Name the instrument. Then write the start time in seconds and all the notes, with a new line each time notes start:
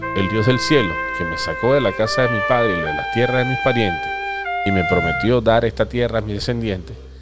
trumpet
0.01 C5
2.04 D5
2.85 G5
4.44 F5